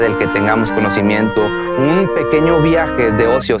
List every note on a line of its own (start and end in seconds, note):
0.00 0.34 A#3
0.00 1.35 D4
0.00 0.66 F4
0.00 1.37 A#4
0.34 0.66 A3
0.66 1.34 G3
0.66 1.00 G4
1.03 1.71 A#4
1.35 2.04 F3
1.35 2.69 F4
1.35 2.07 C5
1.72 2.03 A4
2.03 2.71 A#3
2.03 3.05 A#4
2.03 2.75 D5
2.69 3.39 C4
2.69 3.38 D#4
2.69 3.42 D#5
3.07 3.41 A4